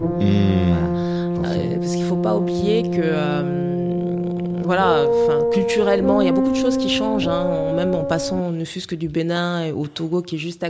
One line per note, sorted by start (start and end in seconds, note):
0.00 4.79 F3
4.79 5.99 A#3
6.01 7.21 C4
7.22 8.40 C#4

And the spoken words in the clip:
Mmh. Voilà. Euh, parce qu'il faut pas oublier que euh, voilà, enfin culturellement, il y a beaucoup de choses qui changent. Hein, même en passant ne fût-ce que du Bénin au Togo qui est juste à